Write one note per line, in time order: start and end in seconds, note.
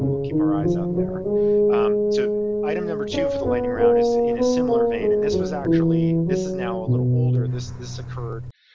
0.00 0.30 C#3
0.30 0.61 D#3
0.63 0.94 F3
0.95 1.24 F#3
1.24 3.11 G#3
3.13 3.44 C#4
3.45 3.76 B3
3.77 4.38 A#3
4.38 4.68 B3
4.68 4.99 A#3
5.00 5.32 G#3
5.32 5.63 F#3
5.65 6.26 E3
6.26 6.87 F#3
6.87 7.49 B2